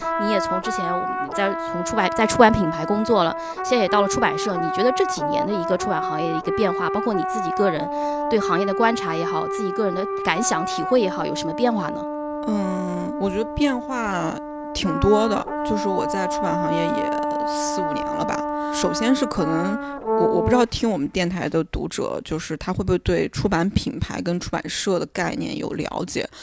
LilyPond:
\new Staff \with { instrumentName = "trombone" } { \time 4/4 \tempo 4 = 93 e'4 fis'4 e'2~ | e'4. fis'8 g'4 fis'4 | d'8 e'8 fis'4 g'4 fis'4 | d'4 g'2. |
fis'4 d'2.~ | d'2. cis'4 | d'1~ | d'2 cis'4 a4 | }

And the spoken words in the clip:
你也从之前我们在从出版在出版品牌工作了，现在也到了出版社。你觉得这几年的一个出版行业的一个变化，包括你自己个人对行业的观察也好，自己个人的感想体会也好，有什么变化呢？嗯，我觉得变化挺多的。就是我在出版行业也四五年了吧。首先是可能我我不知道听我们电台的读者，就是他会不会对出版品牌跟出版社的概念有了解？